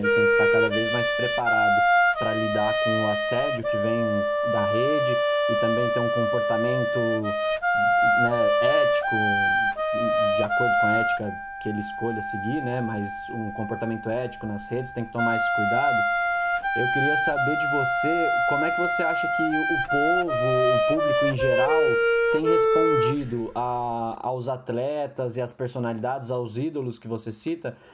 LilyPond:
\new Staff \with { instrumentName = "clarinet" } { \time 4/4 \tempo 4 = 83 ais'4 d''4 f''4 dis''4~ | dis''4 d''2.~ | d''2 dis''8 f''4 d''8~ | d''8 g''4 dis''4 f''4 g''8~ |
g''1~ | g''4 f''2 g''4 | f''2. g''8 f''8 | dis''4 d''8 c''8 ais'4 a'4 | }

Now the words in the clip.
Ele tem que estar tá cada vez mais preparado para lidar com o assédio que vem da rede e também ter um comportamento né, ético, de acordo com a ética que ele escolha seguir, né? Mas um comportamento ético nas redes tem que tomar esse cuidado. Eu queria saber de você como é que você acha que o povo, o público em geral, tem respondido a, aos atletas e às personalidades, aos ídolos que você cita,